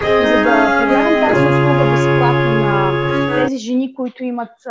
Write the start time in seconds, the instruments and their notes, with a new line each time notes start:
0.00 double bass C4, trumpet G#4, clarinet G#4 D#5
0.22 clarinet D#4
0.43 double bass C#4, clarinet F5
0.65 clarinet C#4
0.87 double bass G#3, clarinet D#5
1.10 clarinet C4
1.30 double bass C#3, clarinet F4 C#5
3.08 double bass C#4
3.27 double bass B3, clarinet D#4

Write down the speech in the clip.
И за да предлагам тази услуга безплатно на тези жени, които имат